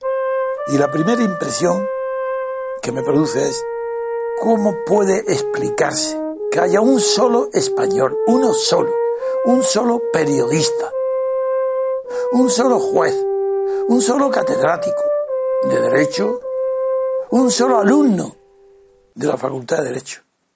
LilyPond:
\new Staff \with { instrumentName = "horn" } { \time 4/4 \tempo 4 = 106 c''4 d''2 c''4~ | c''4 ais'2.~ | ais'4~ ais'16 gis'4 dis'4 gis'8.~ | gis'4~ gis'16 g'4 a'4 ais'8.~ |
ais'16 c''4 ais'2 c''8.~ | c''4~ c''16 b'4 g'4.~ g'16~ | g'4 c''4 d''4 c''4~ | c''8 b'8 c''4. b'8 g'4 | }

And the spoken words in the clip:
Y la primera impresión que me produce es ¿Cómo puede explicarse que haya un solo español, uno solo, un solo periodista, un solo juez, un solo catedrático de Derecho, un solo alumno de la Facultad de Derecho,